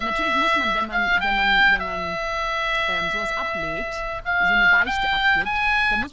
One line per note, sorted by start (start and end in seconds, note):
0.00 0.87 E5
0.91 1.20 F5
1.20 1.79 G5
1.79 4.21 E5
4.25 4.85 F5
4.85 5.44 G5
5.44 6.05 G#5